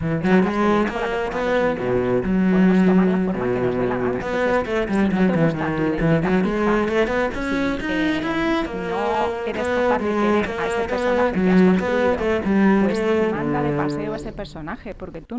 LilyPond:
\new Staff \with { instrumentName = "cello" } { \time 4/4 \tempo 4 = 135 e8 fis8 gis4 ais4 b4 | b,4 fis2~ fis8 b,8~ | b,4. b4 a8 g8 fis8 | e8 dis4 e8 fis8 gis4 a8 |
b8 cis'4 dis'4 e'4 ais8~ | ais4. b4 gis4 ais8~ | ais8 b4 fis4 b4 a8 | g4 a4 d2 | }